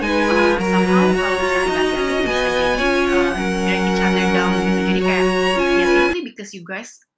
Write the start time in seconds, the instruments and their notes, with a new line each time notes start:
0.00 cello G#3, viola D#4, violin B4 G#5
0.29 viola F4
0.57 cello F#3, viola F#4, violin A#4 A#5
0.86 violin B4
1.13 cello F#4, violin C#5
1.40 cello F4
1.66 cello D#4, violin D#5
1.95 cello C#4
2.25 cello B3, violin G#5
2.76 cello C#4, viola F4, violin C#5
3.06 violin F#5
3.34 cello F#3, viola C#4, violin A#4
4.98 viola F#4, violin C#5 A#5
5.55 cello C#4, viola F4, violin G#5
5.83 violin B4